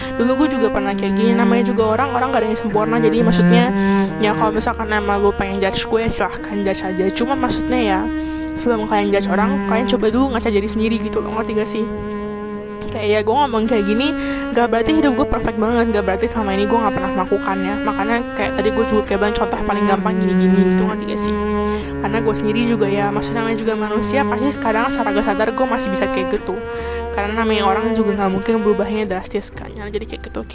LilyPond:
\new Staff \with { instrumentName = "cello" } { \time 4/4 \tempo 4 = 66 c'4 g4 ais4 dis8 f8 | g8 dis8 ais2 dis'4~ | dis'2 g4 gis4~ | gis2. cis'4 |
a4 ais4 c'4 cis'4 | c'4 ais8 gis8 fis4 gis4 | cis2 gis4 cis'4 | c'4 ais4 a4 ais4 | }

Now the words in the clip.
dulu gue juga pernah kayak gini. Namanya juga orang orang gak ada yang sempurna. Jadi maksudnya ya kalau misalkan emang lu pengen judge gue silahkan judge aja. Cuman maksudnya ya sebelum kalian judge orang kalian coba dulu ngaca jadi sendiri gitu loh. Ngerti gak sih kayak ya gue ngomong kayak gini gak berarti hidup gue perfect banget. Gak berarti selama ini gue gak pernah melakukannya. Makanya kayak tadi gue juga kayak contoh paling gampang gini-gini gitu ngerti gak sih? Karena gue sendiri juga ya maksudnya namanya juga manusia pasti kadang secara gak sadar gue masih bisa kayak gitu. Karena namanya orang juga gak mungkin berubahnya drastis kan. Ya, jadi kayak gitu oke?